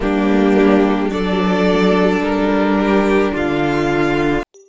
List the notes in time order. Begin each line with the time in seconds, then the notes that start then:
0.00 G3 A#3 D4 G4
1.09 F#3 D4 A4 D5
2.20 G3 A#4
2.79 G4
3.33 D3 F4 F5